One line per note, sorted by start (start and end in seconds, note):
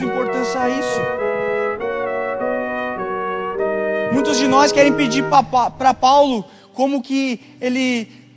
0.00 0.59 F#3
0.00 1.18 F#4
0.00 0.59 A#4
0.00 0.28 F#5
0.28 0.58 E5
0.59 0.89 B3
0.59 1.78 B4
0.59 1.17 D#5
0.89 1.17 A#3
1.17 1.77 G#3
1.17 1.78 G#4
1.17 1.77 E5
1.78 2.38 A#3
1.78 3.57 F#4
1.78 2.66 C#5
1.78 2.06 F#5
2.06 2.35 E5
2.38 2.96 B3
2.38 2.97 D#5
2.66 2.95 B4
2.96 3.53 F#3
2.96 4.46 A#4
2.96 3.57 C#5
3.53 4.13 G3
3.53 5.35 D#4
3.53 4.15 D#5
4.14 4.74 G#3
4.14 4.74 B4
4.47 5.07 G#4
4.75 5.35 D#3
4.75 5.36 A#4
5.07 5.36 G4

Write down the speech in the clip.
importância a isso. Muitos de nós querem pedir para Paulo como que ele